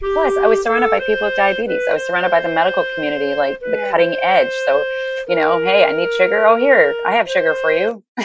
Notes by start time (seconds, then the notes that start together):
0.01 G4
0.66 A4
0.98 C5
1.66 B4
1.95 C5
3.61 B4
3.95 C5
5.26 A#4
7.25 C5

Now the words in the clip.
Plus, I was surrounded by people with diabetes. I was surrounded by the medical community, like the yeah. cutting edge. So, you know, hey, I need sugar. Oh, here, I have sugar for you